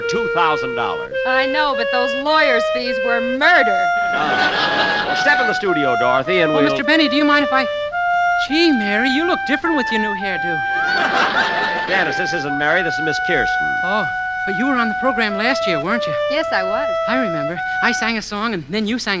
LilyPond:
\new Staff \with { instrumentName = "clarinet" } { \time 4/4 \tempo 4 = 106 ais'2 c''4 cis''4 | dis''4 c''4 f''4. fis''8 | gis''4 fis''4 f''4 dis''4 | d''2 f''4 g''4~ |
g''4 a''4 g''2 | a''4 g''4 fis''2~ | fis''2. e''4 | d''4 e''2 fis''4 | }